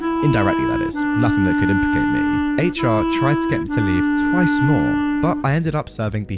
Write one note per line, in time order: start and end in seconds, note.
0.00 0.91 E4
0.92 2.74 D4
2.75 3.66 E4
3.67 5.45 D4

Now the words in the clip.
Indirectly, that is. Nothing that could implicate me. HR tried to get me to leave twice more, but I ended up serving the